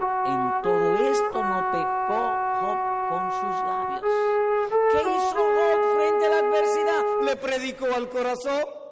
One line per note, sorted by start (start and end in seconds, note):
0.00 0.63 F#4
0.63 1.30 G#4
1.33 4.01 F#4
4.01 4.69 G#4
4.70 5.04 A4
5.04 5.35 F#4
5.35 7.37 G#4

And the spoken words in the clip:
En todo esto no pecó Job con sus labios. ¿Qué hizo Job frente a la adversidad? Le predicó al corazón,